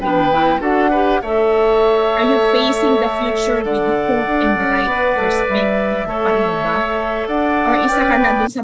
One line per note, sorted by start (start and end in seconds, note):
0.00 0.60 B3
0.00 0.32 D4
0.00 0.60 B4
0.00 0.61 G5
0.32 0.59 E4
0.59 1.21 D4
0.59 0.89 F#4
0.59 0.90 A4
0.59 1.22 F#5
0.90 1.23 G4
0.90 1.20 B4
1.21 3.63 A3
1.21 4.86 A4
1.21 3.64 C#5
1.21 3.64 E5
3.63 4.24 D3
3.63 6.08 D5
3.63 5.46 F#5
4.27 4.56 D4
4.56 4.85 C#4
4.85 5.15 B3
4.85 6.07 B4
5.15 5.45 A3
5.48 6.05 G3
5.48 7.28 E5
6.05 7.26 A3
6.05 7.89 A4
6.05 7.27 C#5
7.27 7.87 D4
7.27 8.47 D5
7.27 7.87 F#5
7.87 8.18 C#4
7.87 8.47 B4
7.87 8.47 G5
8.18 8.47 B3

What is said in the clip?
rin ba Are you facing the future with hope and right perspective pa rin ba? Or isa ka na dun sa